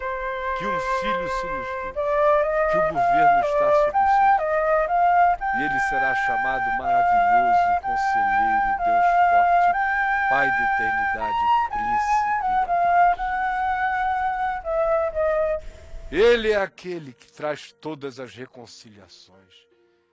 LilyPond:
\new Staff \with { instrumentName = "flute" } { \time 4/4 \tempo 4 = 123 c''1 | d''4 dis''4 f''4 d''4 | g''4 dis''4 f''4 g''4~ | g''2 f''2 |
g''2 f''2 | g''2. ais''4 | gis''4. fis''8 f''4 fis''4~ | fis''2 e''4 dis''4 | }